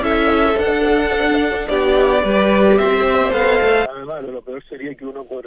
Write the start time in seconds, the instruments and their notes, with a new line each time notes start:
0.00 cello C#4, viola E4, violin A4 E5
0.56 cello D4, viola D4, violin F#5
1.68 cello B3, violin G4 D5
2.23 cello G3, viola G4, violin B4
2.77 cello C4, violin C5 E5
3.31 cello B3, viola A4, violin F5
3.61 cello A3